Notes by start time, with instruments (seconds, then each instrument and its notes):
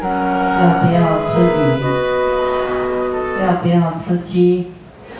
0.00 bassoon F#3, clarinet C#4, oboe A#4, flute F#5
0.88 bassoon G#3, clarinet G#4, oboe B4, flute E5
1.32 bassoon A#3
1.79 bassoon B3, clarinet F#4, flute D#5
2.65 bassoon B2
3.12 oboe A4